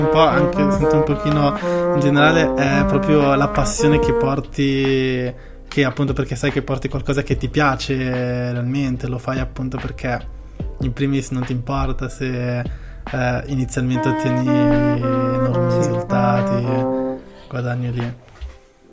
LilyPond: \new Staff \with { instrumentName = "bassoon" } { \time 4/4 \tempo 4 = 112 dis8 f8 g8 dis8 gis4 f4 | c4 g4 gis4 ais4 | dis1~ | dis1~ |
dis1~ | dis1~ | dis2 dis'4 d'4 | c'4 f4 g4 c4 | }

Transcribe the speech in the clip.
un po', anche sento un pochino in generale, è proprio la passione che porti, che appunto perché sai che porti qualcosa che ti piace realmente, lo fai appunto perché in primis non ti importa se eh, inizialmente ottieni enormi sì. risultati, guadagni lì.